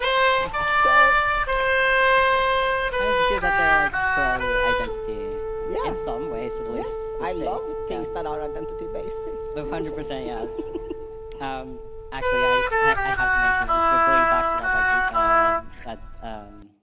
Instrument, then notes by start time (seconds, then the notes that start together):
oboe
0.00 C5
0.53 D5
1.46 C5
2.91 B4
3.41 G4
3.92 F#4
4.39 B4
4.87 A4
12.21 B4
12.70 A4
12.95 G4
13.16 F#4
13.67 E4
14.62 F#4
15.13 E4